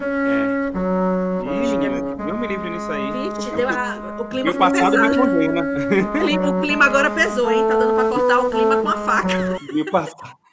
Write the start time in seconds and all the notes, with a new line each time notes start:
0.00 C#4
0.74 F#3
1.44 C#3
2.17 G#3
4.51 C#4
5.99 G#3
6.30 F#3
6.68 G#3
7.42 A3
8.13 B3
8.51 A3
8.82 G#3
9.22 F#3